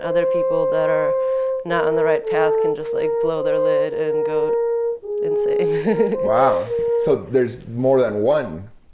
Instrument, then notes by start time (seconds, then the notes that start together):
horn
0.00 C5
1.68 A#4
2.22 A4
2.78 A#4
3.34 C5
3.88 A#4
5.02 G#4
5.84 A#4
6.12 C5
6.66 A#4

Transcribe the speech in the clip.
other people that are not on the right path can just like blow their lid and go insane Wow. So there's more than one